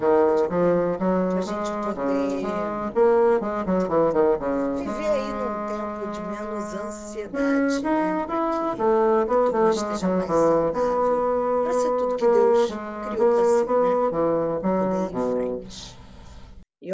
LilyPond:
\new Staff \with { instrumentName = "bassoon" } { \time 4/4 \tempo 4 = 123 dis4 f4 fis4 gis4 | cis4 gis4 ais4 gis8 fis8 | e8 dis8 cis4 gis2~ | gis2. cis'4 |
dis'4 e'4 a4 b8 a8 | gis8 fis8 e4 b2~ | b4 ais4 gis4 ais4 | b4 e4 fis4 b,4 | }